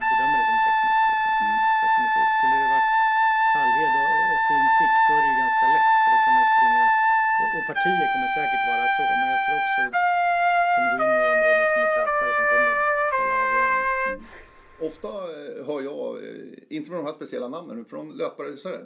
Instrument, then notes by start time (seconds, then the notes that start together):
trumpet
0.00 A5
7.74 G5
9.93 F5
10.98 D#5
12.05 D5
13.11 C5